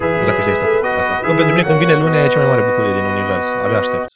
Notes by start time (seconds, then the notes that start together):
0.00 E3 G#4 B4 E5
0.20 F#3
0.39 G#3
0.62 A3
0.81 B3 F#4 D#5
1.23 E3 G#4 E5
1.62 A#3 F#4 C#5 F#5
2.02 B3 B4 D#5